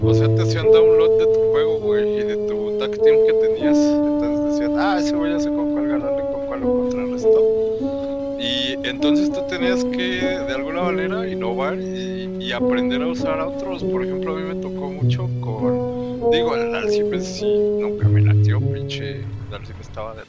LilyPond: \new Staff \with { instrumentName = "tuba" } { \time 4/4 \tempo 4 = 100 a,4 a2 gis4~ | gis4 a4 d'2~ | d'2 cis'4 b4 | a4 cis'2 d'8 cis'8 |
b4 cis'4 fis2~ | fis4 b4 cis'4 fis4~ | fis4 b,4 b4 ais4 | gis8 fis8 gis4 gis,4 cis4 | }